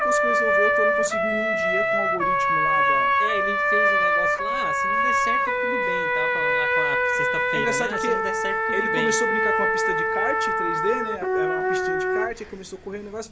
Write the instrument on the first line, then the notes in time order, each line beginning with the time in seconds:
trumpet
0.00 D5
1.10 E5
2.19 C#5
3.28 D5
4.37 C#5
5.46 B4
7.92 A4
11.22 F#4